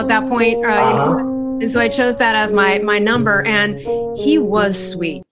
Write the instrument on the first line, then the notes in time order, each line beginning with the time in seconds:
tuba
0.00 C4
0.36 A#3
1.03 C4
1.74 C#4
2.45 G#3
3.15 C#3
3.85 A#3
4.17 G#3
4.54 F#3